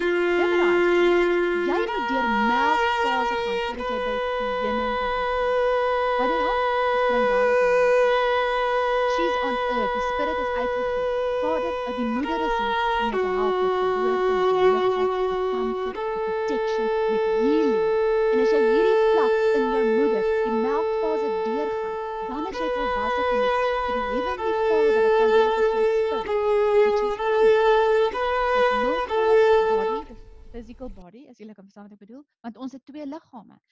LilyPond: \new Staff \with { instrumentName = "violin" } { \time 4/4 \tempo 4 = 64 f'2 ais'2 | b'1~ | b'1~ | b'4 ais'4 fis'2~ |
fis'4 a'2.~ | a'1 | b'2 a'2 | gis'4 a'4 b'4 a'4 | }